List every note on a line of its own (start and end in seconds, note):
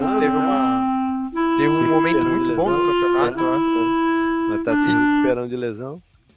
0.00 1.32 C4
1.32 2.64 E4
2.64 3.31 F4
3.35 4.66 E4
4.66 5.32 D4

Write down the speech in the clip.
teve né? uma. Teve um momento muito bom do campeonato, é, é. Mas tá se e, recuperando de lesão.